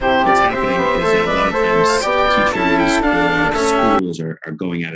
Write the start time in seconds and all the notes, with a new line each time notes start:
0.00 C3 E4 G4 C5
0.25 F4 D5
0.49 C4 G4 C5 E5
0.77 B3
1.01 A3 A4
1.24 G#3 B4 D5
1.49 A3 A4 C5
1.87 F5
2.00 B3 G4 D5 G5
2.27 F4
2.52 C#4 E4 A4 A5
2.78 G5
3.01 D4 F5
3.53 A3 C#4 E5
3.77 G4